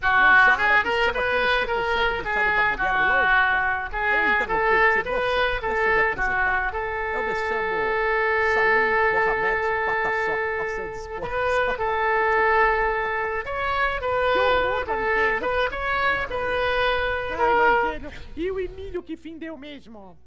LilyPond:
\new Staff \with { instrumentName = "oboe" } { \time 4/4 \tempo 4 = 107 fis'4 gis'8 ais'8 b'4 ais'4 | gis'4 fis'2 gis'4 | a'4 b'4 a'4 fis'4 | a'1~ |
a'1 | b'4 a'2. | cis''4 b'4. a'4 b'8 | cis''4 b'2 ais'4 | }